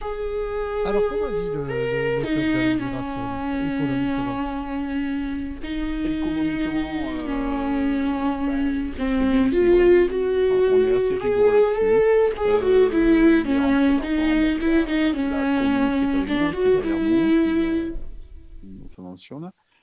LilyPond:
\new Staff \with { instrumentName = "viola" } { \time 4/4 \tempo 4 = 107 gis'2. ais'4 | dis'4 cis'2.~ | cis'2 dis'2~ | dis'4 cis'2. |
c'4 f'4 fis'2 | gis'4 a'4 gis'8 fis'8 e'4 | cis'4 dis'4 e'8 dis'8 cis'4~ | cis'4 d'8 fis'8 e'2 | }